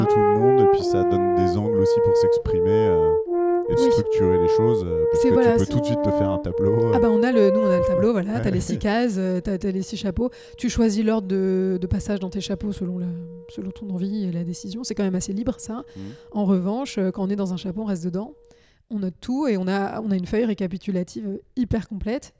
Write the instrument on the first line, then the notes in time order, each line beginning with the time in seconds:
horn
0.03 G#4
0.39 G4
0.80 F4
1.63 A#4
2.45 A4
3.26 F4
3.64 A#4
4.03 A4
4.87 A#4
5.66 D4
6.49 A#4
7.30 C5
8.10 A#4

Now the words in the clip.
de tout le monde, et puis ça donne des angles aussi pour s'exprimer euh, et de Oui. structurer les choses, euh, parce que voilà, tu peux tout de suite te faire un tableau. euh. Ah bah on a le, nous on a le tableau, voilà, t'as les six cases, euh, t'as, t'as les six chapeaux. Tu choisis l'ordre de, de passage dans tes chapeaux selon, la, selon ton envie et la décision. C'est quand même assez libre ça. Mhm. En revanche, quand on est dans un chapeau, on reste dedans. On note tout et on a, on a une feuille récapitulative hyper complète.